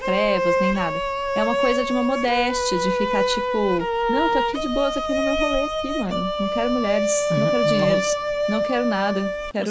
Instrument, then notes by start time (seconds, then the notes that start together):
violin
0.00 C5
0.75 C#5
2.28 B4
3.79 A#4
4.54 D#5
6.10 D5